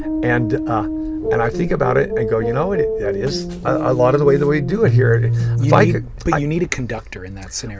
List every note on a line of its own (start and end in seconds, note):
0.00 1.20 D#4
1.23 1.51 A3
1.51 1.81 F3
1.81 2.08 G3
2.08 2.38 A3
2.41 2.71 A#3
2.72 3.01 A3
3.01 3.29 G3
3.29 3.59 F3
3.64 4.21 D#3
4.21 4.81 F3
4.83 6.03 A#2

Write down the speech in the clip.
And uh, and I think about it and go, you know, it, that is a, a lot of the way that we do it here. If I but I- you need a conductor in that scenario.